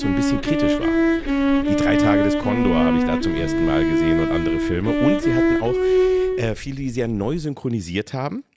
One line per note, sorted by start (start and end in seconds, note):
0.00 0.40 C#4
0.45 0.80 D4
0.80 1.21 E4
1.26 1.64 C#4
1.64 2.43 D4
2.43 3.20 B3
3.20 4.80 E4
4.85 5.22 D4
5.22 5.62 E4
5.65 6.45 F#4